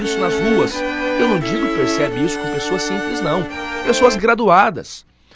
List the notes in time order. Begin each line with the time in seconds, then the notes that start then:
0.00 A3 C#4 A4 F#5
0.69 B3 D4 B4 G5
1.39 C#4 E4 A4 E5
2.10 D4 F#5
3.49 A#3 A#4 G5
3.83 A3 C5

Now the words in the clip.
isso nas ruas. Eu não digo percebe isso com pessoas simples, não, com pessoas graduadas.